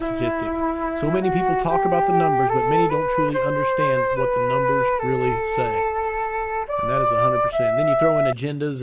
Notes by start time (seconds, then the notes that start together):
0.00 E4
1.21 F#4
1.68 G4
2.49 A4
2.89 B4
3.33 C5
4.16 B4
4.99 A4
6.68 D5
7.52 E5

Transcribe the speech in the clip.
statistics. So many people talk about the numbers, but many don't truly understand what the numbers really say. And that is 100%. Then you throw in agendas